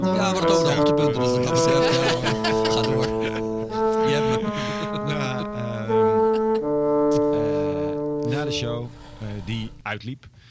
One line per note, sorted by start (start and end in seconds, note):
0.00 0.37 F#3
0.38 0.74 E3
0.74 1.10 D3
1.13 1.46 B2
1.46 2.20 E3
2.21 3.68 A2
3.69 4.41 A3
4.41 5.87 G#3
5.87 6.60 A3
6.60 8.79 D3